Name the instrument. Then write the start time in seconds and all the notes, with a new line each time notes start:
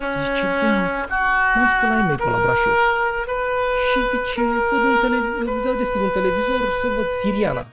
oboe
0.00 C#4
1.09 F#4
2.19 A#4
3.27 B4
4.35 A#4
5.45 B4